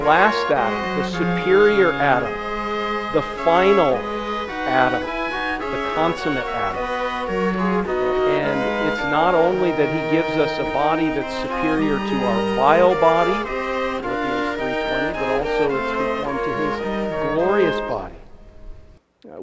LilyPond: <<
  \new Staff \with { instrumentName = "oboe" } { \time 4/4 \tempo 4 = 107 cis''4 dis''4 f''2 | dis''2 e''4 dis''4 | fis''4 gis''4 e''4 fis''8 e''8 | dis''4 cis''4 dis''4 f''4~ |
f''4 g''2.~ | g''8 gis''8 ais''2 f''4 | dis''4 f''4 g''4 gis''8 g''8 | f''8 dis''8 cis''4 dis''8 cis''8 c''4 | }
  \new Staff \with { instrumentName = "viola" } { \time 4/4 ais'4 c''4 cis''2 | c''2 cis''4 b'4~ | b'2 cis''2 | b'4 ais'8 gis'8 fis'4 b'4 |
ais'1 | c''8 dis''2~ dis''8 d''4 | c''4 ais'2 gis'8 ais'8 | c''4 ais'2 gis'4 | }
  \new Staff \with { instrumentName = "trombone" } { \time 4/4 f'4 fis'4 gis'2~ | gis'1 | fis'4 e'8 fis'8 gis'4 fis'4~ | fis'4. f'8 dis'2 |
d'4 dis'2.~ | dis'8 f'8 g'8 gis'8 ais'4. gis'8 | g'4 f'4 dis'4. d'8 | c'4 f'4 dis'2 | }
  \new Staff \with { instrumentName = "cello" } { \time 4/4 ais4 gis8 fis8 f8 dis8 cis4 | gis2 cis'4 gis4 | dis'4 e'8 dis'8 cis'8 b8 ais4 | b4 fis4 b8 ais8 gis4 |
ais4 dis2 dis'4 | c'4 g4. gis8 ais4 | c'4 d'4 dis'8 d'8 c'8 ais8 | a4 ais8 gis8 g8 dis8 gis4 | }
>>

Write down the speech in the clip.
last Adam, the superior Adam, the final Adam, the consummate Adam. And it's not only that he gives us a body that's superior to our vile body, Philippians 3:20, but also it's conformed to his glorious body, uh,